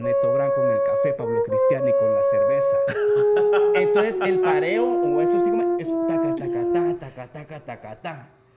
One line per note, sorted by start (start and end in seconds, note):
0.00 1.17 C#5
1.19 1.48 A#4
1.48 1.77 C5
1.77 2.91 C#5
2.91 4.08 G#4
4.10 4.66 F#4
4.66 5.82 F4
5.82 6.40 E4
6.42 7.00 F4